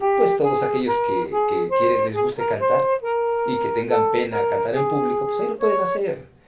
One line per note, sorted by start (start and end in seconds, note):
0.00 0.40 G4
0.40 0.83 G#4
0.86 1.28 A#4
1.30 1.69 G#4
1.69 2.12 C5
2.12 2.34 G#4
2.36 2.58 A#4
2.59 3.01 C5
3.01 3.86 A#4
3.86 4.29 A4
4.30 4.70 A#4
4.70 5.56 G#4
5.57 6.00 C#5